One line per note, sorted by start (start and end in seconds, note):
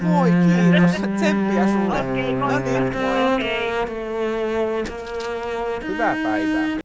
0.00 0.95 F3
0.95 1.92 G3
1.95 2.92 C3
2.93 3.41 C4
3.41 3.87 A#3
3.87 4.84 A3
4.88 5.81 A#3
5.81 6.78 D#4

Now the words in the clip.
Voi, kiitos. Tsemppiä sulle. Okei, okay, moikka. No niin, moi. Joo, hei. Hyvää päivää.